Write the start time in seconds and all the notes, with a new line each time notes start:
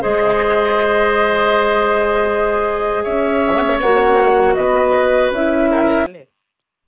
0.00 G#3 G#4 C5 D#5
3.03 C#4 C#5 E5
3.80 A#3 F#4 F#5
4.54 B3 B4 D#5
5.30 C#4 E4 E5
5.70 A#4